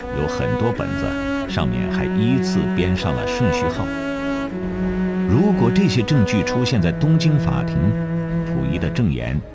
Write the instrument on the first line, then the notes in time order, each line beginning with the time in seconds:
cello
0.00 B3
0.78 C#4
1.48 F#3
2.99 B3
3.75 C#4
4.50 F#3
5.97 B3
6.76 E3